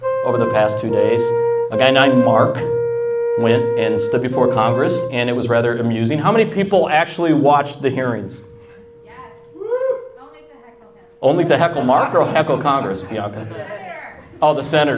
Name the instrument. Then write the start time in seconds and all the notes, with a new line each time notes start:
horn
0.01 C5
0.88 A#4
1.71 C5
2.57 A#4
4.31 C5
5.14 A#4